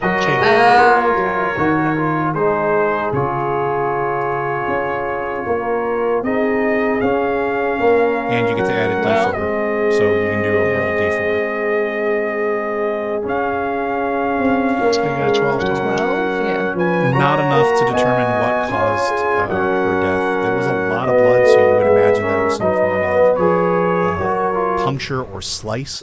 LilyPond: <<
  \new Staff \with { instrumentName = "trumpet" } { \time 4/4 \tempo 4 = 77 dis''4 cis''2 c''4 | cis''1 | dis''4 f''2 fis''4 | dis''1~ |
dis''4 f''2. | fis''4. gis''8 ais''4 gis''4~ | gis''4 fis''2 dis''4 | e''4 dis''4 cis''2 | }
  \new Staff \with { instrumentName = "horn" } { \time 4/4 ais'2. gis'4~ | gis'2. ais'4 | gis'2 ais'2 | gis'1~ |
gis'2. ais'4~ | ais'4. b'8 cis''8 ais'8 dis''4 | cis''8 gis'8 ais'2 fis'4 | gis'8 ais'8 b'2 ais'4 | }
  \new Staff \with { instrumentName = "trombone" } { \time 4/4 fis'4 f'4 fis'8 f'8 dis'4 | f'1 | dis'4 cis'2. | c'1~ |
c'4 cis'2.~ | cis'2 fis'2 | f'4 cis'2 b4~ | b8 cis'8 dis'8 b8 gis'4 fis'8 f'8 | }
  \new Staff \with { instrumentName = "tuba" } { \time 4/4 fis8 gis8 ais8 fis8 dis4 gis4 | cis2 cis'4 ais4 | c'4 cis'4 ais4 fis4 | gis1~ |
gis4 cis'4. c'8 ais8 gis8 | fis4. f8 fis8 ais8 b4 | cis'4 fis2 b8 a8 | gis4 fis4 f4 fis4 | }
>>